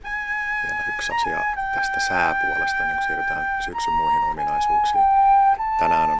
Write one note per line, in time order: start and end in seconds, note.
0.03 1.10 G#5
1.10 1.24 A#5
1.24 1.55 G#5
1.55 3.72 G5
3.72 4.34 A#5
4.36 4.94 G#5
4.94 5.56 G5
5.57 6.19 A5